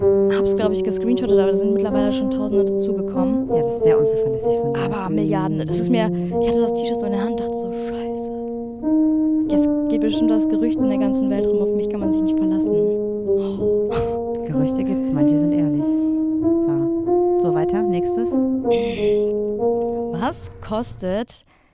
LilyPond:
\new Staff \with { instrumentName = "tuba" } { \time 4/4 \tempo 4 = 95 g4 fis4 g4 c'4 | g4 c'8 ais8 a4 ais4 | dis4 f4 ais2~ | ais2 dis'4 d'4 |
dis'4 c'4 gis4 dis'4 | gis4 g8 gis8 ais4 c'4 | d'4 dis'4 e'4 f'4~ | f'4 c'8 ais8 gis4 ais4 | }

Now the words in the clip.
habe es, glaube ich, gescreenshottet, aber da sind mittlerweile schon Tausende dazugekommen. Ja, das ist sehr unzuverlässig von dir. Aber Milliarden, das ist mir, ich hatte das T-Shirt so in der Hand, dachte so, scheiße. Jetzt geht bestimmt das Gerücht in der ganzen Welt rum, auf mich kann man sich nicht verlassen. Gerüchte gibt's, manche sind ehrlich. Wahr. So, weiter. Nächstes. Was kostet